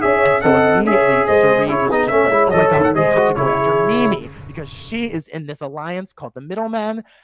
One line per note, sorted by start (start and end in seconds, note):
0.00 0.43 C#4
0.00 0.42 G#4
0.00 0.42 C#5
0.00 0.41 E5
0.41 0.85 C4
0.41 0.84 A4
0.41 0.84 D#5
0.41 0.83 F#5
0.85 1.26 C#4
0.85 1.68 G#4
0.85 1.26 C#5
0.85 1.26 E5
1.26 1.70 G#3
1.26 1.67 C5
1.26 1.68 D#5
1.67 1.90 C#4
1.67 1.89 E4
1.67 2.09 G#4
1.67 1.91 C#5
1.90 2.11 B3
1.90 2.10 D#4
1.90 2.07 D#5
2.07 2.28 A3
2.07 2.31 C#4
2.07 2.96 C#5
2.07 2.49 E5
2.28 2.49 G#3
2.28 2.51 E4
2.50 2.74 F#3
2.50 2.94 A4
2.50 2.71 D#5
2.71 2.94 D#3
2.71 2.82 E5
2.83 2.94 F#5
2.94 3.36 G#3
2.94 3.16 G#4
2.94 3.37 C5
2.94 3.35 D#5
3.16 3.36 F#4
3.35 4.20 C#3
3.35 4.20 E4
3.35 4.21 G#4
3.35 4.19 C#5